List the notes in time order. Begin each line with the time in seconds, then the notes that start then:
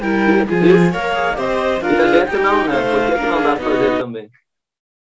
0.00 G3 E4 A#4 G5
0.48 F3 F4 G#4 G#5
0.91 A#3 A#4 C#5 F5
1.13 G#4
1.34 C4 G4 C5 D#5
1.81 D4 F4 A#4 F5
2.03 G#4
2.24 D#4 G4 G5
2.68 A3 C5 F5
3.12 A#3 D4 A#4
3.35 G#4
3.56 B3 D#4 F#4 D#5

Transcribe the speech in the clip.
definidos. Isso. Tá. E a gente não, né? Por que, que não dá pra fazer também?